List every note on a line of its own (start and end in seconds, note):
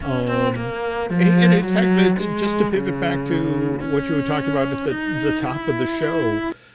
0.01 0.27 C#4
0.27 0.54 C4
0.55 1.10 A#3
1.10 1.61 F3
1.61 2.15 F#3
2.18 2.73 G#3
2.74 3.80 C#3
3.80 4.89 C#4
4.89 5.43 D#4
5.46 6.52 E4